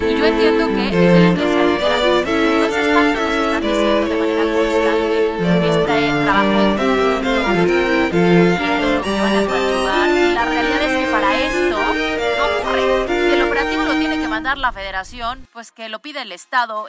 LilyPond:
<<
  \new Staff \with { instrumentName = "violin" } { \time 4/4 \tempo 4 = 133 a'2 c''4 d''4~ | d''4 e''4 f''4 e''4 | d''4 cis''2. | d''4 f''4 d''4 e''4 |
f''4 g''4 f''2 | ais''4 a''8 ais''8 a''4 g''4~ | g''4 gis''4 g''4 f''4 | dis''4 f''4 g''2 | }
  \new Staff \with { instrumentName = "violin" } { \time 4/4 e'2 a'4 f'4 | d''4 a'2. | b'4 a'2.~ | a'2 ais'4 g'4 |
c''8 ais'16 a'16 ais'4 a'4 ais'8 c''8 | d''4 dis''4. f''8 ais'4 | c''2 ais'8 dis''8 d''4 | c''4 ais'2. | }
  \new Staff \with { instrumentName = "viola" } { \time 4/4 c'2 f'8 dis'8 d'4 | gis'8 f'8 e'4 d'4 e'4~ | e'1 | a4 d'2 c'4~ |
c'8 f'4 e'8 f'4 d'4 | g'2 f'4 dis'4~ | dis'4. f'8 g'16 gis'16 ais'4 gis'8 | g'4 f'4 dis'2 | }
  \new Staff \with { instrumentName = "cello" } { \time 4/4 a4. g8 f4 ais4 | b4 cis'4 d'4 cis'4 | gis4 a2. | f8 e8 d4 g4 c'8 ais8 |
a8 g16 f16 c'4 f4 ais8 a8 | g4 c'4 d'4 dis'8 d'8 | c'8 ais8 c'8 d'8 dis'4 ais4 | c'4 d'4 dis'2 | }
>>